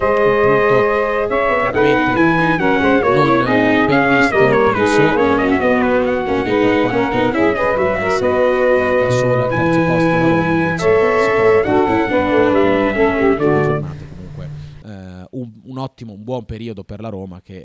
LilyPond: <<
  \new Staff \with { instrumentName = "trumpet" } { \time 4/4 \tempo 4 = 139 dis''2. e''4 | fis''4 gis''4 fis''4 cis''4 | dis''4 f''4 dis''8 cis''8 b'4 | cis''8 dis''16 e''16 dis''8 b'8 fis''2~ |
fis''4 e''8 dis''8 e''4 dis''4~ | dis''2 gis''2~ | gis''4 e''2 fis''4~ | fis''4 e''2 d''4 | }
  \new Staff \with { instrumentName = "saxophone" } { \time 4/4 c''2. cis''4 | b'2 ais'8 c''8 cis''4 | gis'2 ais'4 gis'4~ | gis'8 fis'2~ fis'8 b'4 |
ais'4 gis'8 b'4 ais'8 b'4~ | b'1~ | b'4 cis''2 a'4 | b'2 a'8 g'8 fis'4 | }
  \new Staff \with { instrumentName = "viola" } { \time 4/4 gis'1 | dis'4 e'8 dis'8 cis'4 fis'8 e'8 | dis'4 cis'4 ais4 dis'4 | cis'4 b4. cis'8 dis'4 |
cis'8 dis'8 e'8 gis'8 fis'2~ | fis'2 e'2~ | e'4 a'2 fis'8 e'8 | d'2 cis'4 a4 | }
  \new Staff \with { instrumentName = "tuba" } { \time 4/4 gis2. cis'8 b8 | a8 b8 e4 fis8 gis8 ais4 | c'4 cis'4 g4 gis4 | ais4 b4. ais8 gis4 |
ais8 b8 cis'4 fis4 b4~ | b4 b,4 e2~ | e4 a8 b8 cis'8 a8 d'8 cis'8 | b8 a8 g4 a4 d4 | }
>>